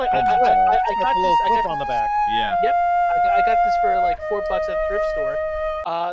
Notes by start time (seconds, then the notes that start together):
0.00 F#5
0.83 A#5
1.67 G#5
2.50 F5
4.17 D#5